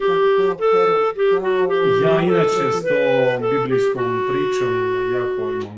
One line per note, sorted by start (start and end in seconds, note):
0.00 0.56 G4
0.58 1.15 A4
1.15 1.41 G4
1.41 1.67 F#4
1.67 2.24 G4
2.26 2.82 A4
2.83 3.39 B4
3.40 3.68 A4
3.68 3.95 G4
3.95 5.64 F#4